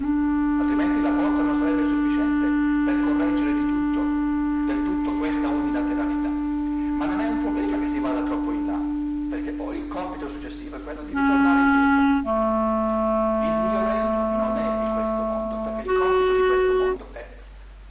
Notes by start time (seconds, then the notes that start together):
0.00 D4
11.12 C#4
12.23 A3
15.85 F#4